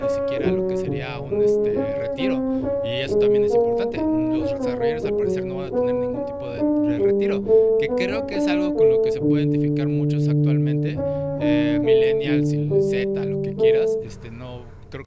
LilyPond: \new Staff \with { instrumentName = "tuba" } { \time 4/4 \tempo 4 = 137 cis'4 fis4 cis4 gis4 | cis'4 c'4 cis'4 gis4 | ais4 dis'4 cis'8 b8 ais8 gis8 | fis4 b4 cis'4 d'4 |
g4 a4 b8 cis'8 d'4 | a4 d2.~ | d4 cis'4 d'4 a4 | d4 g2 a4 | }